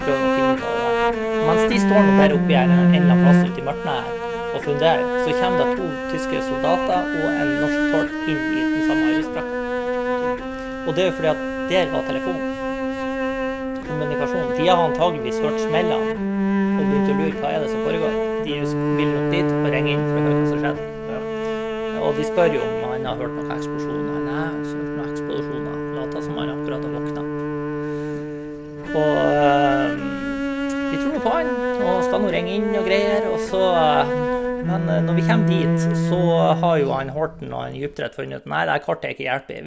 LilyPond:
\new Staff \with { instrumentName = "cello" } { \time 4/4 \tempo 4 = 52 c'8 ais8 a8 g8 f4 ais4 | b4 c'4 d'4 dis'4 | b4 c'2. | b4 a4 g4 a4 |
d2 a2 | d1~ | d4 d'4 cis'4 b4 | a4 b4 e2 | }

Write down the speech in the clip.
prøver å finne ut av det der. Og mens de står nå der oppe her, en eller annen plass ute i mørket her og funderer, så kommer det to tyske soldater og en norsk tolk inn i den samme arbeidsbrakka. Okay. Og det er jo fordi at der var telefonen. Kommunikasjon. De har antageligvis hørt smellene og begynt å lure hva er det som foregår. De vil nok dit og ringe inn for å høre hva som skjedde. Ja. Og de spør jo om han har hørt noen eksplosjoner. Han har ikke hørt noen eksplosjoner. Later som han akkurat har våkna. Og øh, de tror nå på han og skal nå ringe inn og greier. Og så, øh, men eh, når vi kommer dit, så har jo han Horten og han Djuptvedt funnet ut nei, det kartet er ikke hjelpelig.